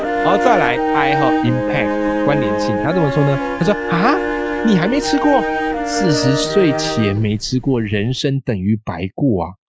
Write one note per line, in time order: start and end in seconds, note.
0.00 0.72 D4
0.00 0.74 F4
0.00 1.43 A#4
0.00 0.74 F5
0.74 1.45 D#4
0.74 2.88 D#4
0.74 1.46 G5
1.45 2.88 G#3
1.45 2.88 C5
1.45 5.02 G#5
2.88 3.60 C#4
2.88 5.03 F4
2.88 3.39 C#5
3.39 3.57 B4
3.60 5.00 D4
3.60 7.18 A#4
5.00 5.72 D#4
5.00 5.75 D#4
5.00 5.73 G5
5.73 6.43 A#3
5.73 6.46 D4
5.73 6.08 F5
6.09 7.16 D#5
6.43 7.15 D#3
6.43 7.17 G4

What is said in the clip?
好，再来 I 和 impact。关联性，他怎么说呢？他说啊，你还没吃过，四十岁前没吃过，人生等于白过啊！